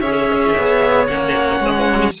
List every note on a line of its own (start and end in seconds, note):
0.00 0.53 C#4
0.00 1.08 G#4
0.00 2.11 C#5
0.00 1.05 E5
0.57 1.07 B3
1.07 1.59 A#3
1.07 2.11 C#4
1.07 2.11 F#5
1.59 2.11 G#3